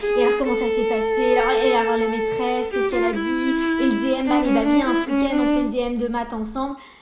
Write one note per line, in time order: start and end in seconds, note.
0.00 0.43 G#4
0.44 2.71 A4
2.71 2.92 G4
2.92 3.13 F4
3.14 4.22 E4
4.25 4.44 D4
4.44 4.63 C#4
4.63 4.85 D4
4.85 5.07 E4
5.08 5.29 C#4
5.29 5.73 D4